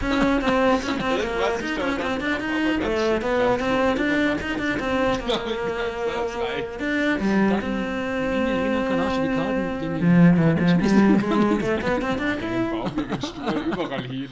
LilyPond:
\new Staff \with { instrumentName = "cello" } { \time 4/4 \tempo 4 = 150 cis'4 c'4 cis'8 c'8 ais4 | dis'8 cis'8 c'8 d'8 dis'4 a4 | b4 c'4 d'4 dis'8 d'8 | c'4 ais2.~ |
ais4 d'4 g4 c'4~ | c'1~ | c'4 f4 e8 f8 g4 | gis4 a8 b8 c'8 d'8 e'4 | }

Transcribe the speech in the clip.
Also, irgendwas ist da dann auf einmal ganz schief gelaufen und irgendwann war es dann zu viel. Da habe ich gesagt, so, jetzt reicht's. Und dann, wie ich mich erinnern kann, hast du die Karten gegen den Baum geschmissen, kann es sein? Ah, gegen den Baum, gegen den Stuhl, überall hin.